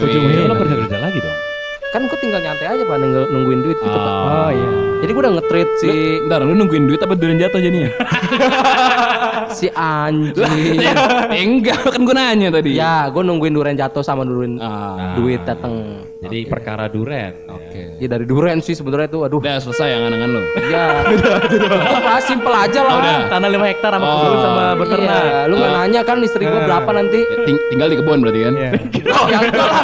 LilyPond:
\new Staff \with { instrumentName = "clarinet" } { \time 4/4 \tempo 4 = 67 a'4 d''4 cis''4 a'4~ | a'4 g'4 a'2 | b'4 a'2.~ | a'1~ |
a'1~ | a'2 ais'2 | c''4 ais'2 a'4 | ais'4. a'8 ais'4. a'8 | }